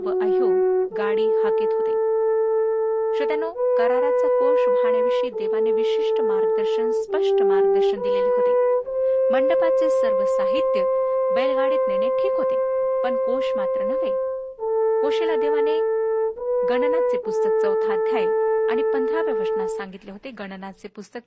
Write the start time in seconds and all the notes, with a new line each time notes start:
0.00 F#4
0.91 A4
3.54 B4
5.32 A4
7.07 G4
7.96 B4
8.84 C5
14.58 A4
16.36 B4
17.23 A4